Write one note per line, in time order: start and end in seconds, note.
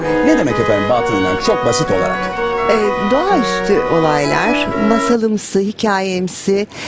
0.00 0.47 G#2
0.00 0.47 B3
0.00 0.45 D#4
0.00 0.47 G#4
0.45 0.94 G#3
0.45 0.95 G#4
0.45 0.92 B4
0.45 0.93 D#5
0.93 1.42 A#3
0.93 4.21 F#4
0.93 1.64 C#5
0.93 1.40 F#5
1.42 1.87 B3
1.42 1.86 D#5
1.64 1.87 B4
1.86 2.34 F#3
1.86 2.11 A#4
1.86 2.31 C#5
2.13 2.36 B4
2.31 2.81 A#3
2.31 2.81 C#5
2.31 2.55 F#5
2.56 2.79 E5
2.79 3.28 B3
2.79 3.28 B4
2.79 3.25 D#5
3.25 3.73 F#3
3.25 3.75 A#4
3.25 3.72 C#5
3.73 4.19 B3
3.73 4.68 B4
3.73 4.22 D#5
4.21 5.15 E4
4.21 4.44 E4
4.21 4.69 G#5
4.44 4.68 D4
4.68 5.15 C#4
4.68 5.15 A#4
4.68 5.15 E5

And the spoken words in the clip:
Evet. Ne demek efendim batıl inanç? Çok basit olarak. Ee, doğaüstü olaylar masalımsı, hikayemsi